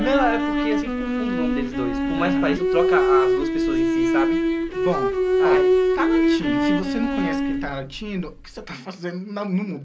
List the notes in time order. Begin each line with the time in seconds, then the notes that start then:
0.00 D4
0.85 B3
1.73 C#4
2.56 F#4
3.40 E4
4.71 F#4
4.92 G4
5.13 F#4
5.98 E4
6.42 D4
6.82 C#4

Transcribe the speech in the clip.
Não, é porque eu sempre confundo o nome deles dois. Por mais que Aham. pareça, eu troco as duas pessoas em si, sabe? Bom, ó, Ai. Tarantino, se você não conhece quem é Tarantino, o que você tá fazendo no mundo,